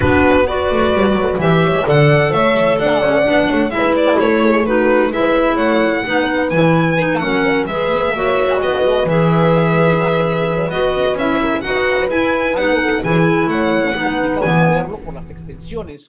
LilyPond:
<<
  \new Staff \with { instrumentName = "violin" } { \time 4/4 \tempo 4 = 129 b'4 d''2 e''4 | fis''4 e''4 fis''2 | e''8 d''8 cis''4 b'4 e''4 | fis''2 gis''4. fis''8~ |
fis''8 e''2 dis''4 e''8~ | e''2. dis''4 | e''4 fis''4 gis''4 fis''4 | gis''4 fis''2 gis''4 | }
  \new Staff \with { instrumentName = "horn" } { \time 4/4 fis'4 b'2~ b'8 cis''8 | d''4 cis''4 d''4. cis''8 | b'4 a'8 gis'8 fis'4 b'4 | cis''4 b'2~ b'8 ais'8~ |
ais'8 b'4 cis''4 b'4.~ | b'1~ | b'8 ais'8 b'2~ b'8 a'8 | gis'4 cis''4 b'2 | }
  \new Staff \with { instrumentName = "clarinet" } { \time 4/4 d'4 fis'2 g'4 | a'2. d'4 | e'2 dis'4 e'4~ | e'4 dis'4 e'4 dis'8 cis'8~ |
cis'8 gis'4 fis'2 gis'8~ | gis'2. fis'4 | e'4 fis'4 e'4 dis'4 | e'2 dis'4 b4 | }
  \new Staff \with { instrumentName = "double bass" } { \time 4/4 b4. a8 g8 fis8 e4 | d4 a4 d'8 cis'8 b8 a8 | gis4 a2 gis4 | a4 b4 e4. fis8~ |
fis8 gis4 ais4 b4 e8~ | e2. b4 | cis'4 dis'4 e'4 b4 | e4 a4 b4 e4 | }
>>